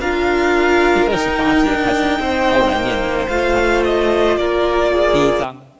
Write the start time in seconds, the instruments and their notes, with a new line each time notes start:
0.00 cello D4, viola F4, violin A#4 F5
1.10 viola D#4, cello D#4, violin G5
1.64 cello D4
2.19 cello C4, violin C5
2.72 cello A#3
3.28 cello A3, viola F4, violin F5
3.84 violin D#5
4.36 cello A#3, violin A#4 D5
4.92 violin G#4